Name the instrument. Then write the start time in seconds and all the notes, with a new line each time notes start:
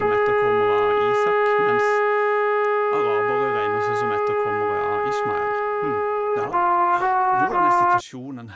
trombone
0.00 G#4
6.52 F4
7.00 F#4
7.51 F4